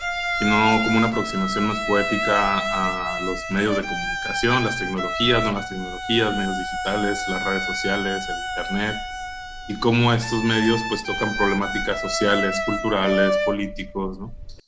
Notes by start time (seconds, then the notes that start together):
0.00 F5
1.12 E5
3.67 D5
3.82 G5
4.97 E5
5.55 F#5
10.20 A5
11.04 G5
11.61 F#5
11.91 E5
13.02 D5